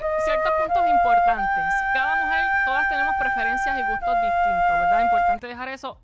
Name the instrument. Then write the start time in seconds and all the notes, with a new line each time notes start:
flute
0.00 D#5
0.68 F5
1.35 G5
4.01 F5